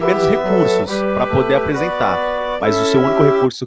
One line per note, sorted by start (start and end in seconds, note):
0.00 0.42 E3
0.00 0.87 B3
0.00 0.41 G4
0.00 0.87 E5
0.43 0.86 F#3
0.43 0.85 A4
0.85 1.28 G3
0.85 1.72 G4
0.85 2.59 B4
0.85 1.75 B4
1.28 1.72 A3
1.72 2.60 B3
1.72 2.59 F#4
1.72 2.61 D5
2.60 3.47 C#4
2.60 3.47 E4
2.60 3.03 A4
2.60 3.47 E5
3.04 3.47 G4